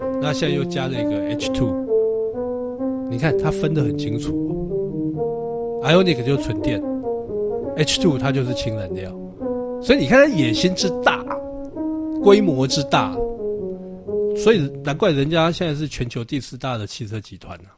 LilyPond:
\new Staff \with { instrumentName = "tuba" } { \time 4/4 \tempo 4 = 128 c'4 f4 d'4 c'4 | a4 b4 c'4 g4 | d4 dis8 f8 g8 dis8 ais4~ | ais4. dis'8 d'8 c'8 ais8 gis8 |
ais16 cis'8. c'4 cis'4 fis4 | b4 cis'4 dis'8 cis'8 b4 | cis'4 dis'4 c'4 cis'8 c'8 | ais8 gis8 fis4 gis4 cis4 | }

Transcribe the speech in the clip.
那现在又加了一个 H Two，你看它分得很清楚哦。Ioniq 就是纯电，H2 它就是氢燃料，所以你看它野心之大，规模之大，所以难怪人家现在是全球第四大的汽车集团呢、啊。